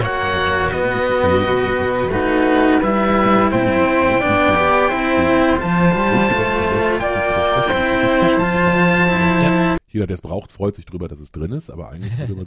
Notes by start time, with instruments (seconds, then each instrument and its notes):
0.00 cello A#3 F#4, flute C#5, oboe F#5
0.71 cello B3, flute B4, oboe D#5
1.41 cello B2
2.08 cello A3 D#4, flute F#4, oboe B4
2.79 cello G3 E4, flute B4, oboe E5
3.50 cello C4, flute C5, oboe G5
4.19 cello B3 D4, flute D5
4.56 cello G4
4.89 cello C4 E4, flute C5
5.57 cello F4, oboe A5
5.63 cello F3
5.95 cello G3
6.32 cello A3
6.99 cello A#3, flute D5, oboe G5
7.68 cello C4 E4, flute C5
8.36 cello F3 F4, oboe A5
9.07 cello E4